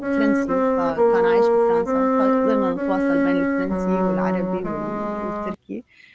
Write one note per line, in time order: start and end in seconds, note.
0.00 0.46 C#4
0.47 0.93 C4
0.96 1.85 A#3
1.85 2.75 C4
2.75 3.67 C#4
3.69 4.61 F#3
4.63 5.54 G#3